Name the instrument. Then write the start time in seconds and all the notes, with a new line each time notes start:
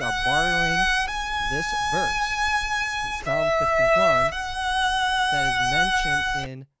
violin
0.00 F#5
1.07 G#5
3.25 E5
4.31 F#5